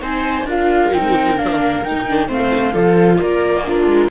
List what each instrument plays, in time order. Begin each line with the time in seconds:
0.00 cello C4, viola D#4 C5, flute G#5
0.44 cello D4, viola F4 A#4, flute F5
0.93 cello C4, viola D#4, flute G5
1.37 cello A#3, viola D4, flute F5
1.83 cello D#4, viola D#4, flute G5
2.08 viola D4
2.27 cello A3, viola C4 C5, flute F5
2.72 cello F3, viola F4 A4
3.19 cello A#3, viola A#4, flute D5
3.65 viola D4 F4, flute A#4
3.85 cello G#3